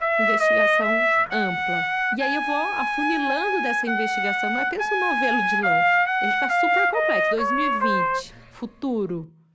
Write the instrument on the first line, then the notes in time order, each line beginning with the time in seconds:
trumpet
0.00 E5
0.39 D#5
0.82 E5
1.30 F#5
2.18 G#5
3.86 F#5
4.78 G#5
5.62 F5
6.06 F#5
6.49 F5
6.93 D#5
7.38 C#5
7.80 C5